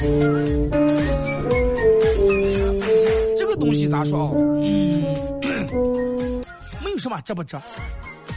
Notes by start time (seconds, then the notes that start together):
0.00 D3
0.71 D4
1.05 C#4
1.45 B3
1.80 A3
2.16 G3
2.84 A3
3.56 D3
4.30 D4
5.00 C#4
5.71 B3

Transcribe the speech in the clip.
个东西咋说哦？嗯，没有什么值不值。